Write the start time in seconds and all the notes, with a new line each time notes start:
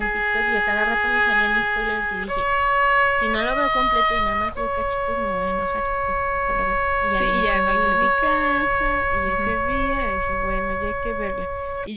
0.00 G#4
2.27 C#5
3.37 D#5
4.55 C#5